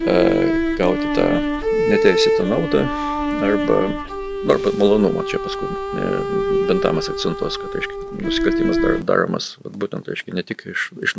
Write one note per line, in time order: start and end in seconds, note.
0.00 0.81 E4
0.81 1.61 D4
1.61 2.42 A4
2.42 4.06 D4
4.08 8.19 G4
8.23 9.02 E4